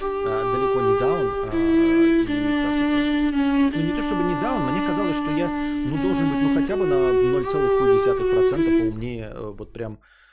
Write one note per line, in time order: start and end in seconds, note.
0.00 1.48 G4
1.52 2.26 E4
2.27 3.33 D4
3.33 3.70 C#4
3.72 5.93 D4
5.93 6.67 C#4
6.69 7.43 F#4
7.43 8.17 G4
8.17 8.54 F#4
8.55 8.92 E4